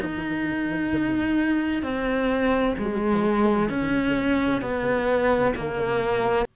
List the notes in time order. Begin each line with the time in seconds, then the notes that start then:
0.00 D#4
1.82 C4
2.78 G#3
3.69 C#4
4.61 B3
5.55 A#3